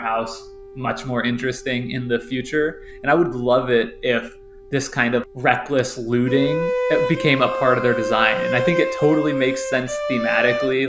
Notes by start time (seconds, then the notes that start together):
0.00 G4
6.26 B4
7.14 C5
9.86 D5